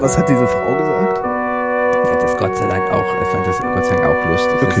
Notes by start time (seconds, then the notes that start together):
0.00 F#3 F#4 B4 E5
0.63 A#4
1.20 B3 B4 D5
2.39 F#3 A#4 C#5
3.61 B3 B4 D5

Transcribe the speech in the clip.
Was hat diese Frau gesagt? Die hat das Gott sei Dank auch, ich fand das Gott sei Dank auch lustig. Das Okay.